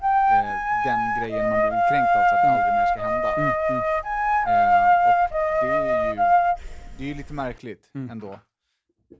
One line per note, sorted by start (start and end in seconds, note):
0.00 0.41 G5
0.41 1.26 G#5
1.29 1.70 D#5
1.70 2.97 F5
2.97 4.02 D#5
4.02 4.45 G#5
4.45 5.29 F5
5.30 6.15 D#5
6.16 6.58 F5